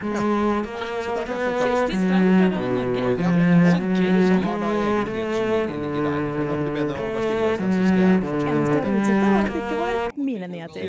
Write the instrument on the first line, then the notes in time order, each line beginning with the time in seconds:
cello
0.01 G#3
0.64 A#3
1.26 B3
1.91 F#3
2.55 B2
3.17 F3
3.79 F#3
4.44 G#3
5.06 A3
5.68 D3
6.97 A3
7.58 F#3
8.22 D3
8.82 G3
9.48 A#3